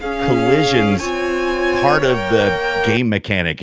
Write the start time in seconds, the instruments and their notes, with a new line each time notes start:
0.00 cello C#4, viola C#4, violin G#4 F5
0.98 cello C4, viola F4, violin C#5 G#5
2.00 cello A#3, viola A#4, violin G5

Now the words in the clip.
collisions part of the game mechanic.